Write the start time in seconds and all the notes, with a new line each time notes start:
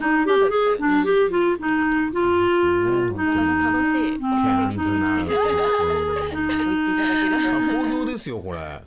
0.00 D#4
0.25 G4
0.50 G#4
0.78 D4
1.04 G4
1.30 F4
1.59 D#4
2.11 F4
3.14 D#4
4.19 C4
4.74 D#4
5.25 G#4
6.31 D#4